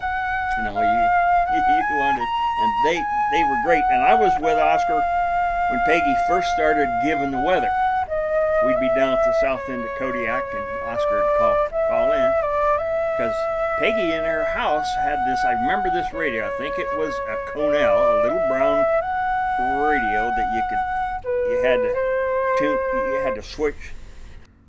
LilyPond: \new Staff \with { instrumentName = "flute" } { \time 4/4 \tempo 4 = 82 fis''4 f''4 fis''8 gis''8 ais''4 | gis''4 fis''4 f''2~ | f''2 fis''4 dis''4 | e''4 cis''2 d''4 |
e''4 d''8 e''2~ e''8 | fis''2 cis''2 | d''4 e''4 fis''2~ | fis''4 b'4 c''2 | }